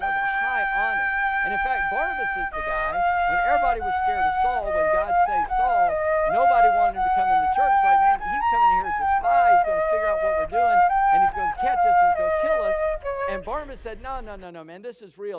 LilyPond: \new Staff \with { instrumentName = "flute" } { \time 4/4 \tempo 4 = 143 g''1~ | g''2 dis''4 f''4~ | f''4 fis''2 dis''4 | f''8 gis''8 fis''8 f''8 dis''4 f''4~ |
f''8 fis''4. g''4. gis''8 | ais''4 gis''8 g''8 f''4 dis''4~ | dis''4 f''4 g''4 gis''8 fis''8 | f''4 dis''2 cis''4 | }